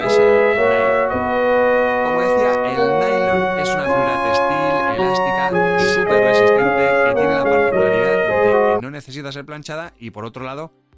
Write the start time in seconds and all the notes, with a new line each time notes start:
0.00 G#3 G#4 B4 E5
0.55 A#3 F#4 C#5
1.09 B3 B4 D#5
2.75 A#3 C#5 F#5
3.31 F#3
3.83 C#4 F4 G#5
4.96 F#3 F#4 A#5
5.50 F3 G#4 G#5
5.79 F#3
6.06 G#3 C5 D#5
6.58 C#4 F5
6.65 C#5
7.14 A#3 C#4 F#5
7.42 G#3 F5
7.71 F#3 A#4 D#5
8.28 G#3 G#4 C5
8.52 F#4